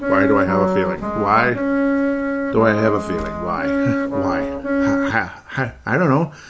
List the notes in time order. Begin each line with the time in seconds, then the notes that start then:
0.00 C#4
0.46 F#3
1.00 G#3
1.53 C#4
2.56 G#3
3.57 C#4
4.09 C#3
4.63 C#4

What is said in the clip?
Why do I have a feeling? Why do I have a feeling? Why? Why? I don't know.